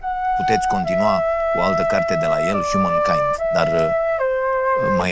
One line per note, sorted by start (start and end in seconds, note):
0.00 0.83 F#5
0.83 2.52 E5
2.52 3.37 D5
3.38 4.18 E5
4.18 5.03 C5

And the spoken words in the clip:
Puteți continua cu o altă carte de la el, Humankind, dar uh, mai